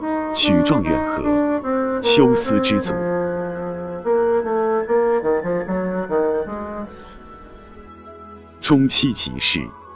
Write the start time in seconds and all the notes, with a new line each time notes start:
0.00 D#4
0.41 D4
0.84 D#4
1.22 D4
1.62 C4
2.02 A#3
2.44 C4
2.84 F3
4.03 A#3
4.43 A3
4.87 A#3
5.22 D#3
5.43 F3
5.67 F#3
6.08 D#3
6.45 G#3